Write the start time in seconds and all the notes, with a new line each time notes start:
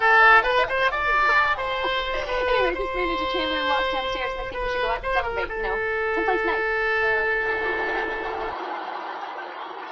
0.00 A4
0.43 B4
0.69 C5
0.91 D5
1.57 C5
2.27 B4
2.74 C5
4.53 B4
5.02 C5
5.23 A#4
5.48 A4